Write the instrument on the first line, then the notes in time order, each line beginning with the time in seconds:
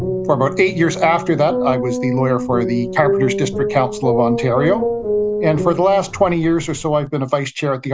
tuba
0.00 F#3
1.48 B3
2.51 F#3
3.02 G3
3.52 G#3
4.02 A#3
4.52 B3
4.78 A#3
5.03 G#3
5.56 F#3